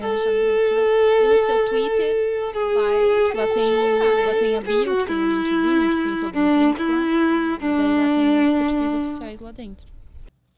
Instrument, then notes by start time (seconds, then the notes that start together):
violin
0.00 A4
2.53 G#4
3.34 A4
4.65 G#4
4.86 F#4
5.07 E4
6.33 D4
6.78 E4
7.59 D4